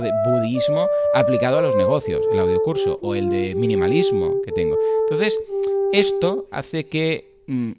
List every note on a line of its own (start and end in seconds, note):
0.00 0.50 E5
0.53 1.50 D5
1.50 2.00 C5
2.01 2.72 A4
2.72 2.97 G4
3.01 3.50 F4
3.50 4.48 G4
4.48 5.47 A4
5.47 6.47 G4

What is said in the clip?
de budismo aplicado a los negocios, el audiocurso, o el de minimalismo que tengo. Entonces, esto hace que mm,